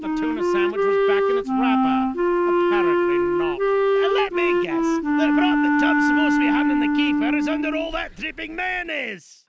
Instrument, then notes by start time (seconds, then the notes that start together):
clarinet
0.00 D#4
0.36 F4
0.73 G4
1.44 C4
2.14 F4
3.56 G4
4.30 F4
4.66 E4
5.01 D4